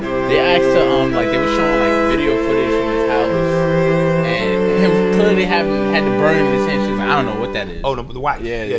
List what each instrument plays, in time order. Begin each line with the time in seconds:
0.00 cello C3, viola E4, violin G4 C5
1.11 cello G#3, violin B4 E5
2.17 cello A3, violin A4 C5
3.29 cello E3, violin G4
4.36 cello F#3, viola D4, violin A4
5.46 cello G3, violin G4 B4